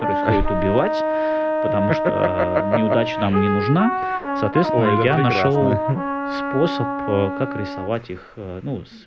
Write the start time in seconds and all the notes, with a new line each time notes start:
0.00 D4
0.44 D#4
3.32 G#4
3.77 F#4
4.22 C#4
4.53 F4
4.63 D#4
4.84 F4
5.09 F#4
5.53 D#4
5.95 C#4